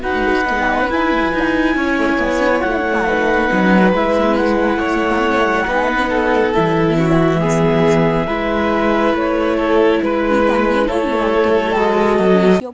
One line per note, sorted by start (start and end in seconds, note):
0.00 0.45 D#4
0.00 0.43 F#4
0.00 1.76 B4
0.00 0.89 F#5
0.44 0.88 B3
0.44 0.88 D#4
0.89 1.33 E4
0.89 3.06 E4
0.89 2.60 G#5
1.33 1.75 D#4
1.75 2.18 C#4
1.75 3.06 C#5
2.18 2.61 B3
2.60 3.50 A3
2.60 3.90 F#5
3.06 3.93 D#4
3.06 4.79 B4
3.51 3.93 F#3
3.93 4.77 G#3
3.93 5.67 E4
3.93 4.36 E5
4.36 6.53 F#5
4.77 5.64 A3
4.77 5.66 C#5
5.66 6.53 B3
5.66 6.54 D#4
5.66 6.10 B4
6.10 6.97 A4
6.54 8.27 E3
6.54 7.41 E4
6.54 9.15 E5
6.98 7.40 F#4
7.40 8.28 B3
7.40 8.26 G#4
8.26 9.13 G#3
8.26 11.76 E4
8.26 9.56 B4
9.13 10.00 A3
9.13 10.03 C#5
9.56 9.99 A4
10.02 10.89 G#3
10.02 10.88 B4
10.02 10.87 B4
10.87 11.75 A3
10.87 12.60 A4
10.87 11.75 C#5
11.75 12.18 G#3
11.75 12.60 F#4
11.75 12.60 D#5
12.18 12.60 F#3